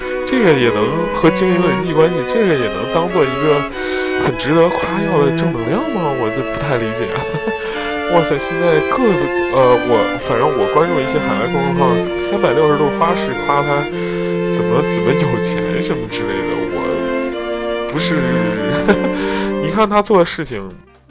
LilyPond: <<
  \new Staff \with { instrumentName = "violin" } { \time 4/4 \tempo 4 = 97 b'2 cis''4 dis''4~ | dis''4 e''4 fis''4 gis''4~ | gis''4 e''2~ e''8 a''8~ | a''8 f''4 g''4 a''4 g''8 |
f''8 dis''4 f''4. dis''8 d''8~ | d''4 dis''8 f''4 c''4.~ | c''2 ais'4 c''4 | d''4 c''4 d''8 c''8 ais'8 c''8 | }
  \new Staff \with { instrumentName = "violin" } { \time 4/4 fis'4 gis'8 b'4 ais'8 b'4 | dis''4 cis''4 b'2~ | b'4 cis''2.~ | cis''8 d''4 c''2 d''8~ |
d''8 c''2 ais'8 a'8 ais'8~ | ais'2~ ais'8 a'4.~ | a'2 f'2~ | f'4. dis'8 d'2 | }
  \new Staff \with { instrumentName = "viola" } { \time 4/4 dis'2 fis'2 | gis'2 fis'4 e'4~ | e'2. a'4~ | a'4. g'4 f'4 d'8~ |
d'8 g'4 c'4 f'4.~ | f'8 g'4 f'2~ f'8~ | f'4 dis'4 d'4 c'4 | ais4 a2 g4 | }
  \new Staff \with { instrumentName = "cello" } { \time 4/4 b8 ais8 gis4 fis4 b4 | c'4 cis'4 dis'4 e'4 | e4 a2.~ | a8 d'4 e'4 f'4 b8~ |
b8 c'8 ais8 a8 g8 f4 ais8~ | ais8 g4 d8 dis8 f4.~ | f2 ais,4 a4 | ais4 f4 fis4 g4 | }
>>